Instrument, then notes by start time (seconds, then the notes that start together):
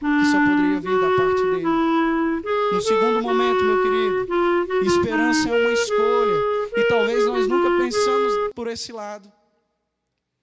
clarinet
0.01 D4
0.82 F#4
1.61 E4
2.43 G#4
2.83 A4
3.24 F#4
4.27 F4
4.66 F#4
4.84 F4
5.08 D#4
5.48 A#4
5.87 G#4
6.71 A#4
7.11 G#4
7.31 F#4
7.48 F4
7.89 G#4